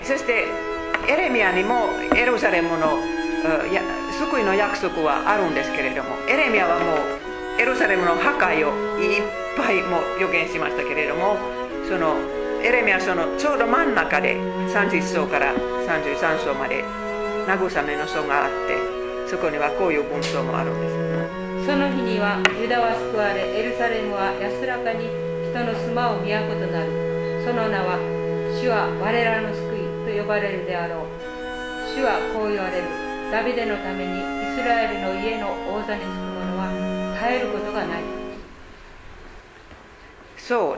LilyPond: <<
  \new Staff \with { instrumentName = "violin" } { \time 4/4 \tempo 4 = 50 e''4 fis''4 gis''4 a''4 | gis''4 e''4 fis''4 e''4~ | e''8. dis''4 cis''2~ cis''16~ | cis''8. dis''4 e''4 fis''8 e''8 dis''16~ |
dis''8. cis''2 dis''4~ dis''16~ | dis''8. e''2.~ e''16~ | e''2 fis''4 gis''4 | f''2 dis''2 | }
  \new Staff \with { instrumentName = "violin" } { \time 4/4 b'2. cis''4 | dis''4 cis''4 b'4.~ b'16 cis''16~ | cis''8. b'4 gis'4 fis'8 gis'8 ais'16~ | ais'8. b'2 cis''4~ cis''16~ |
cis''16 b'4. ais'4 b'4~ b'16~ | b'1~ | b'2~ b'8 a'8 gis'4~ | gis'4 ais'2 gis'8 fis'8 | }
  \new Staff \with { instrumentName = "viola" } { \time 4/4 gis'4 fis'4 e'2 | dis'4 gis'4 fis'4 gis'8. fis'16~ | fis'4.~ fis'16 e'8 dis'8 cis'4 fis'16~ | fis'4.~ fis'16 gis'4 fis'4~ fis'16~ |
fis'16 gis'16 a'16 gis'4 fis'2~ fis'16~ | fis'8. gis'2.~ gis'16~ | gis'2 dis'2 | cis'2. c'4 | }
  \new Staff \with { instrumentName = "cello" } { \time 4/4 e'4 dis'4 e'8 dis'8 cis'4 | c'4 cis'4 dis'4 gis8. ais16~ | ais8. b4 cis'8 b8 ais4 fis16~ | fis8. b8 ais8 gis4 ais4 b16~ |
b8. e4 fis4 b,4~ b,16~ | b,8. e2.~ e16~ | e2 b4 c'4 | cis'4 ais4 fis4 gis4 | }
>>